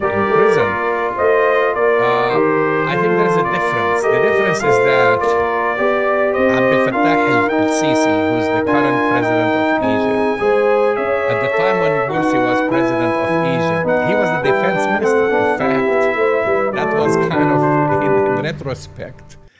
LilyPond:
<<
  \new Staff \with { instrumentName = "trumpet" } { \time 4/4 \tempo 4 = 104 d''2 dis''4 d''4 | c''2 d''4 dis''4 | f''4 d''2 dis''4 | f''4 g''2 gis''4 |
g''4 gis''2 e''4~ | e''4 fis''4 gis''2 | fis''4 g''4 fis''4 e''4~ | e''4 d''8 c''8 b'8 c''8 b'4 | }
  \new Staff \with { instrumentName = "horn" } { \time 4/4 ais'2 c''4 ais'4~ | ais'4 a'4 ais'2 | c''4 ais'4 d''4 c''4 | ais'1~ |
ais'4 gis'4 c''4 cis''4~ | cis''4 b'2.~ | b'2 a'4 g'4 | c''8 b'8 a'8 g'8 fis'4 g'4 | }
  \new Staff \with { instrumentName = "trombone" } { \time 4/4 g'4 f'2. | g'4 f'2 g'4 | f'2 g'2 | f'4 dis'2 f'4 |
dis'2 gis'2 | a'4 fis'4 e'2 | dis'4 e'8 d'8 c'8 d'8 e'4~ | e'4 a4 d'2 | }
  \new Staff \with { instrumentName = "tuba" } { \time 4/4 g8 a8 ais4 a4 ais4 | dis4 f4 ais4 a8 g8 | a4 ais4 b4 c'4 | d'4 dis'2 d'4 |
dis'4 c'4 gis4 cis'4~ | cis'4 dis'4 e'4 e4 | b4 g4 a8 b8 c'8 b8 | a8 g8 fis8 e8 d4 g4 | }
>>